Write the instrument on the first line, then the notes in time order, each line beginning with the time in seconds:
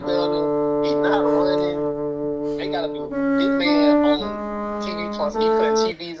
bassoon
0.00 D3
3.09 C#4
3.63 D4
4.19 G#3
5.32 A3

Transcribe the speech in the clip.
building. He's not running. They got to do this man on TV. twice. He cutting TVs